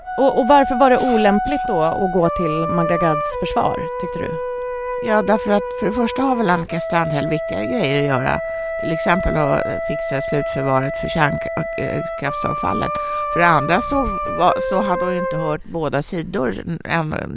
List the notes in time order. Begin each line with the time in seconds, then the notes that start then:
0.00 F#5
2.22 D5
3.31 B4
6.68 E5
12.23 D5
14.46 C5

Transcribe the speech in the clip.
Och, och varför var det olämpligt då att gå till Magda Gads försvar, tyckte du? Ja, därför att för det första har väl Annika Strandhäll viktigare grejer att göra. Till exempel att eh, fixa slutförvaret för eh, kärnkraftsavfallet. För det andra så, så hade hon ju inte hört båda sidor, en